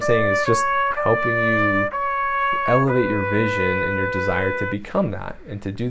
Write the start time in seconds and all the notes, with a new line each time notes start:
0.00 D5
0.45 C#5
0.95 D5
1.91 C#5
2.87 B4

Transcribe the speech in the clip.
saying is just helping you elevate your vision and your desire to become that and to do